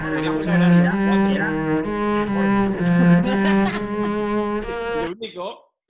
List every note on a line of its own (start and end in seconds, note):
0.00 0.44 D#3
0.46 0.90 F3
0.90 1.36 G3
1.38 1.84 D#3
1.84 2.27 G#3
2.27 2.73 G3
2.79 3.23 F3
3.23 3.69 G3
3.70 4.62 G#3
4.62 5.07 A#3